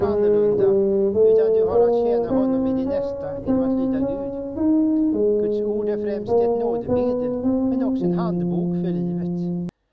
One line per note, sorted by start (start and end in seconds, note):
0.00 0.57 G#3
0.57 1.13 G3
1.13 1.70 A3
1.71 2.28 A#3
2.29 2.85 C4
2.85 3.42 C#4
3.46 3.99 C4
3.99 4.56 C#4
4.56 5.12 D#4
5.12 6.27 G#3
6.27 6.84 A#3
6.88 7.43 B3
7.43 7.99 C4
7.99 9.69 F3